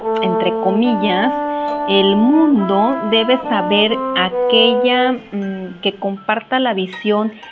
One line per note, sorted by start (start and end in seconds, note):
0.00 0.83 A3
0.83 2.54 D4
2.57 3.42 E4
3.43 3.86 D4
3.86 4.29 C4
4.29 5.14 B3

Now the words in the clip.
entre comillas, el mundo debe saber aquella mm, que comparta la visión